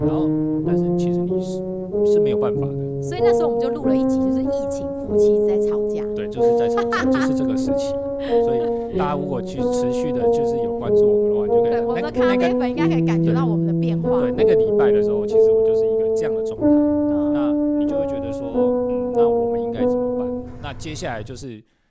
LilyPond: \new Staff \with { instrumentName = "tuba" } { \time 4/4 \tempo 4 = 94 dis4 f4 fis4 gis4 | cis4 ais4 c'4 cis'4 | gis2 ais4 c'4 | cis'4 ais4 fis4 b4 |
ais4 gis4 ais4 b4 | e2 b8 a8 gis4 | a2 d'2 | cis'4 b4 ais4 b4 | }